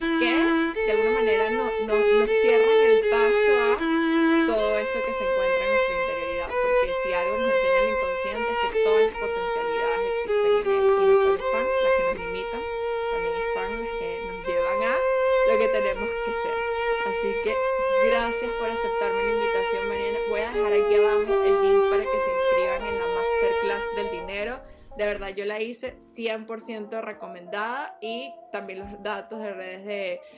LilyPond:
\new Staff \with { instrumentName = "violin" } { \time 4/4 \tempo 4 = 79 e'4 a'4. gis'8 a'4 | gis'4 e'4 c''2~ | c''8 b'8 c''2 ais'8 a'8 | ais'4. gis'8 g'4 c''4 |
ais'2. c''4~ | c''4 ais'2 c''4 | ais'2. gis'4 | g'4 c''4 ais'2 | }